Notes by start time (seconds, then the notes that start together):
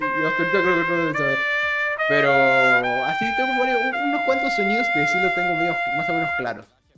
0.01 C5
1.13 D5
1.98 D#5
2.26 F5
2.83 G5
3.92 F5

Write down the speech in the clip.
Y hasta ahorita creo que no deben saber. Pero así tengo unos cuantos sueños que sí lo tengo medio- más o menos claros.